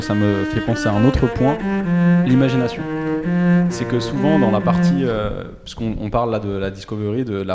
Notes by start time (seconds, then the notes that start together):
0.00 D#4
0.70 D4
0.93 C4
1.18 A#3
1.36 A3
1.61 G3
1.84 F3
2.31 A#3
2.77 D#3
3.24 F3
3.69 A#2
4.14 G3
4.62 F3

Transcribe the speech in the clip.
ça me fait penser à un autre point, l'imagination c'est que souvent dans la partie, euh, puisqu'on parle là de la discovery, de la